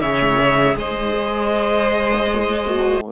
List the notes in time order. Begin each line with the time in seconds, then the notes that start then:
0.00 C#3 G#4 C#5 E5
0.75 G#3 C5 D#5
2.64 F#4